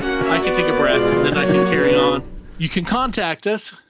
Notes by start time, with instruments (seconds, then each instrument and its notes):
0.00 cello A#3, viola C#4, violin F#4 F#5
0.24 violin E5
0.42 cello B3, viola B3, violin D5
0.65 viola A#3
0.88 cello B2, viola G#3, violin F4
1.33 cello F#3, viola A#3, violin F#4 C#5
1.75 cello B2, viola D4, violin B4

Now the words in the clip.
I could take a breath and then I could carry on. You can contact us